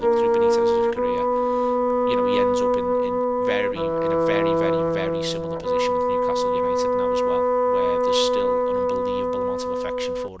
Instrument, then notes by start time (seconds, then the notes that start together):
bassoon
0.00 A#3
0.93 B3
3.74 E3
5.62 B3